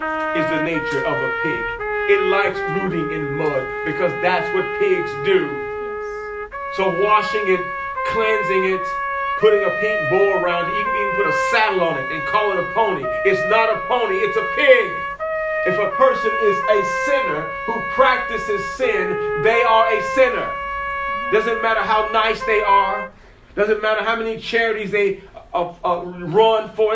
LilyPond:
\new Staff \with { instrumentName = "trumpet" } { \time 4/4 \tempo 4 = 83 dis'4 ais'4. gis'4 g'8 | gis'1~ | gis'4 cis''2 c''4 | cis''4 dis''4. cis''8 c''4 |
cis''2 dis''4 cis''4~ | cis''4 dis''4 cis''4 c''4 | cis''2 gis'4 c''4 | cis''2. c''4 | }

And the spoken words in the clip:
is the nature of a pig. It likes rooting in mud because that's what pigs do. Yes. So washing it, cleansing it, putting a pink bow around it, you can even put a saddle on it and call it a pony. It's not a pony, it's a pig. If a person is a sinner who practices sin, they are a sinner. Doesn't matter how nice they are. Doesn't matter how many charities they uh, uh, run for.